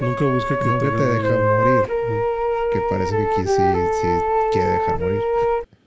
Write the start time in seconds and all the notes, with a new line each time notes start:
0.00 C#5
1.23 C5
1.88 A#4
3.11 A4
3.45 G4
3.74 A4
4.99 A#4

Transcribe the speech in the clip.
Nunca busca que nunca te deja morir. Ajá. Que parece que aquí sí, sí quiere dejar morir.